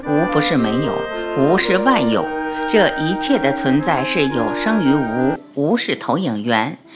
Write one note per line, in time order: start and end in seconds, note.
0.00 0.55 B3
0.00 0.54 D4
0.00 0.55 D5
0.00 0.27 G5
0.27 0.54 F5
0.55 0.82 C4
0.55 1.09 G4
0.55 1.64 C5
0.55 1.63 D#5
0.82 1.08 A#3
1.08 1.61 A3
1.08 2.19 F4
1.62 2.15 A#3
1.62 3.77 A#4
1.62 2.17 D5
2.15 2.69 D#3
2.15 4.27 D#4
2.15 3.78 G5
2.72 3.25 D#4
3.25 3.77 C#4
3.77 4.31 C4
3.77 4.29 C5
3.77 4.85 G#5
4.27 4.83 D4
4.27 4.81 F4
4.27 5.36 A#4
4.83 5.36 D#4
4.83 5.11 D#4
4.83 5.36 G5
5.12 5.36 D4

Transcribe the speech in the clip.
无不是没有，无是万有。这一切的存在是有生于无，无是投影源，